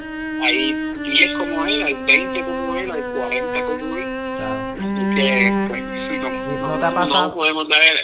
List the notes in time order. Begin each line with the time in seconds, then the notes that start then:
0.00 D#4
0.96 D4
1.90 C4
2.85 B3
3.79 C4
4.78 G3
5.70 C4